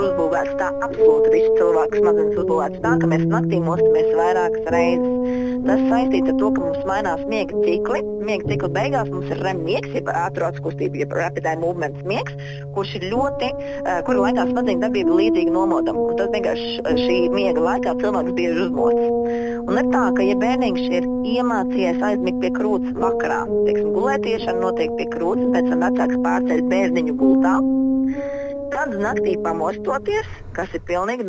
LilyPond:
\new Staff \with { instrumentName = "tuba" } { \time 4/4 \tempo 4 = 64 cis'4 a4 gis8 fis8 e4 | a4 b4 c'4 cis'4 | gis4 cis2.~ | cis2 cis'4 b4 |
e'4 ais4 b2 | ais4 b2.~ | b8 ais8 gis4 ais4 b4~ | b4 c'4 cis'4 gis4 | }